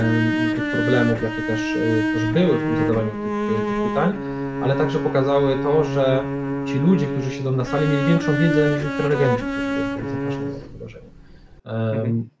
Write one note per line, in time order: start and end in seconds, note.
0.00 0.56 D#4
0.56 1.15 D4
1.18 2.34 D#4
2.34 2.93 D#3
2.94 4.12 G#3
4.12 7.65 C#3
7.65 8.20 C#4
8.20 8.79 D4
8.82 9.11 C#4
9.11 9.39 B3
9.39 9.98 C#4
10.00 10.59 C#3